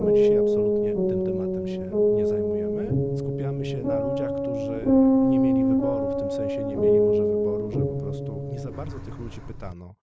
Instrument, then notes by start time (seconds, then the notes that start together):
tuba
0.00 G#3
0.95 F#3
1.91 G#3
2.90 C#3
3.83 C#4
4.85 C4
5.78 C#4
6.76 G#3
7.73 C#3